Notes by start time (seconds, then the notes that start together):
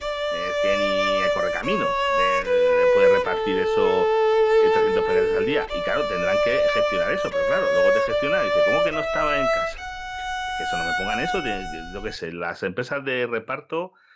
0.00 D5
1.63 C#5
2.45 B4
3.24 A4
5.69 D5
7.32 C#5
8.09 D5
8.92 E5
9.77 F#5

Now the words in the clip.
es que ni el Correcaminos puede repartir eso 300 eh, paquetes al día. Y claro, tendrán que gestionar eso, pero claro, luego te gestiona y dice, ¿cómo que no estaba en casa? Es que eso no me pongan eso, lo que sé, las empresas de reparto